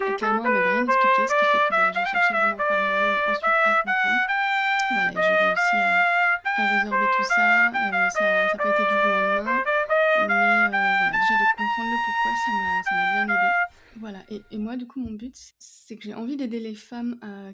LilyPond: \new Staff \with { instrumentName = "trumpet" } { \time 4/4 \tempo 4 = 140 g'8 a'8 b'4 c''4 d''4 | e''8 f''16 g''16 f''8 e''8 d''2 | e''4 fis''4 g''2 | dis''4 f''2 g''4 |
c''4 f''4 g''8 f''8 dis''4 | d''2 c''8 d''8 dis''4 | f''4 g''4 a''4 ais''4~ | ais''2 g''4 f''4 | }